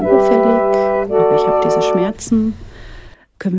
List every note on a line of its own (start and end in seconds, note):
0.00 1.08 G3
0.00 1.06 G4
0.00 1.07 B4
0.00 1.05 E5
1.06 2.13 A3
1.06 2.12 F#4
1.06 2.14 A4
1.06 2.14 D5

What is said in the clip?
überfällig, aber ich habe diese Schmerzen. Können